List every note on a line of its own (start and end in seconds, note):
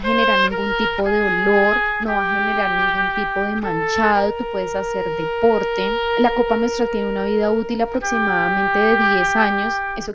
0.03 0.50 C5
0.50 1.02 A#4
1.04 2.06 G#4
2.06 3.62 G4
3.63 4.14 A4
4.15 8.00 A#4
8.00 10.07 G4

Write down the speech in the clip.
generar ningún tipo de olor, no va a generar ningún tipo de manchado, tú puedes hacer deporte. La copa menstrual tiene una vida útil aproximadamente de 10 años, eso